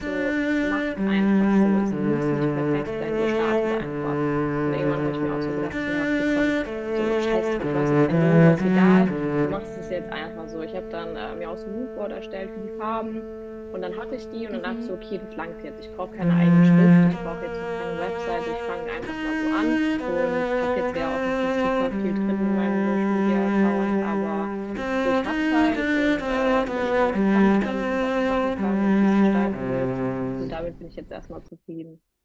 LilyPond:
\new Staff \with { instrumentName = "cello" } { \time 4/4 \tempo 4 = 63 d'4 g4 d4 a4 | d2 d'4 a4 | d8 e8 fis8 d8 a2~ | a1~ |
a4 f4 ais2 | dis'4 b4 c'4 g4~ | g2 c'8 dis'8 d'8 c'8 | b8 g8 c'4 g4 c4 | }